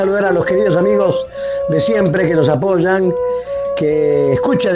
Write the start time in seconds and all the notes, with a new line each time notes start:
0.00 G#4
0.21 G4
0.43 C5
1.31 C#5
2.14 B4
2.60 F#4
3.01 B4
3.44 C#5
3.89 B4